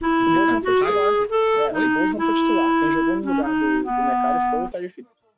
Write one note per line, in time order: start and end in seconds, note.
0.01 0.62 E4
0.62 0.83 F#4
0.83 1.26 G#4
1.29 1.71 A4
1.71 2.14 D#4
2.16 3.22 E4
3.22 3.42 C#4
3.42 3.83 D#4
3.83 4.69 B3